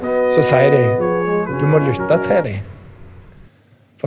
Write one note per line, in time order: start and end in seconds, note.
0.00 0.98 B3
0.00 1.25 B3
0.00 0.95 F#4
0.00 1.00 D#5
0.95 1.47 F3
0.95 1.44 G#4
0.95 1.45 C#5
1.25 1.49 G#3
1.45 1.97 C#3
1.45 2.47 C#4
1.45 1.71 F#4
1.45 1.94 B4
1.71 1.94 F4
1.94 2.46 F#3
1.94 2.43 F#4
1.94 2.48 A#4